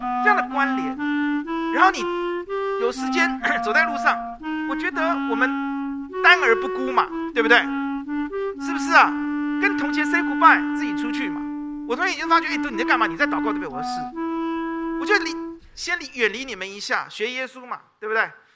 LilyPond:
\new Staff \with { instrumentName = "clarinet" } { \time 4/4 \tempo 4 = 123 b4 c'4 d'4 e'4 | f'4 g'4 c'4 ais4~ | ais4 dis'4 cis'2~ | cis'8 fis'2 e'8 d'8 cis'8~ |
cis'8 d'8 g'8 cis'4 d'4.~ | d'1~ | d'4 e'8 d'8 e'4 d'4 | b4 e'2. | }